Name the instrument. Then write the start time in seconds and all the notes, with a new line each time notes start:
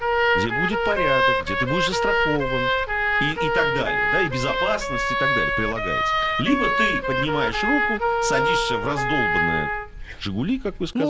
oboe
0.00 A#4
0.49 G#4
0.71 A#4
0.95 C5
1.45 C#5
1.66 C5
1.91 A#4
2.39 C5
2.87 G#4
3.35 A#4
3.84 G#4
4.30 C5
4.80 C#5
5.75 D#5
6.45 C#5
7.02 C5
7.26 A#4
7.52 G#4
8.00 A#4
8.95 G#4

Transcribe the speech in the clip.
где будет порядок, где ты будешь застрахован, и, и так далее, да, и безопасность и так далее прилагается. Либо ты поднимаешь руку, садишься в раздолбанное Жигули, как вы сказали.